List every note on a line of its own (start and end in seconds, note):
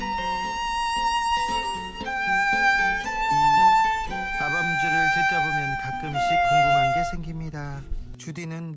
0.00 2.03 A#5
2.05 3.05 G5
3.05 4.06 A5
4.10 6.13 G5
6.13 7.15 F5